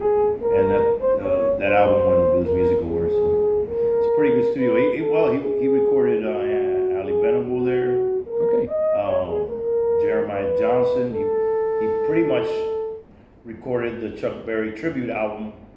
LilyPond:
\new Staff \with { instrumentName = "horn" } { \time 4/4 \tempo 4 = 147 gis'4 ais'4. c''8 cis''4 | c''2 ais'4 gis'4~ | gis'4 ais'2~ ais'16 b'8.~ | b'16 a'4 gis'2 fis'8.~ |
fis'4~ fis'16 gis'4 fis'4.~ fis'16~ | fis'16 ais'4 dis''4 cis''8 gis'8 ais'8.~ | ais'4~ ais'16 b'2 a'8.~ | a'1 | }